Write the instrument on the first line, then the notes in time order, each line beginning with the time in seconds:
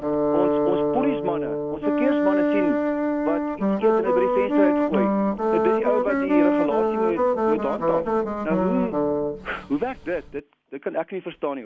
bassoon
0.00 D3
1.80 D4
3.59 G3
3.80 A3
4.03 B3
4.48 D4
4.90 G3
5.37 A3
5.82 B3
6.06 C#4
6.27 D4
6.69 A3
7.15 B3
7.35 A3
7.56 G#3
7.79 E3
8.05 A3
8.24 G#3
8.49 F#3
8.90 D3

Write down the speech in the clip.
ons ons polismanne, ons verkeersmanne sien wat iets eet en dit by die venster uitgooi. Nou dis die ou wat die regulasie moet moet handhaaf. Nou hoe hoe werk dit? Dit dit kan ek nie verstaan nie.